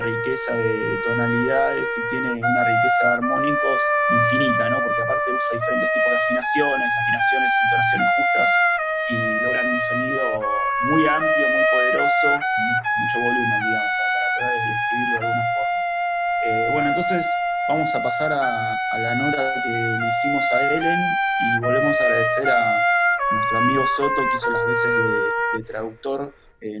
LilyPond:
\new Staff \with { instrumentName = "trumpet" } { \time 4/4 \tempo 4 = 75 ais'2. f''4 | d''2. dis''4 | gis''4 g''4 f''4 dis''4~ | dis''4 cis''4 dis''4 f''8 fis''8 |
gis''4 fis''4 gis''4 f''4~ | f''2. fis''4~ | fis''4 f''4 g''4 dis''4 | f''4 cis''4 c''8 ais'4. | }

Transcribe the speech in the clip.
riqueza de tonalidades y tiene una riqueza de armónicos infinita, ¿no? Porque aparte usa diferentes tipos de afinaciones, afinaciones, entonaciones justas y logran un sonido muy amplio, muy poderoso, con mucho volumen, digamos, como para tratar de describirlo de alguna forma. Eh, bueno, entonces Vamos a pasar a, la nota que le hicimos a Ellen y volvemos a agradecer a, nuestro amigo Soto que hizo las veces de, traductor eh,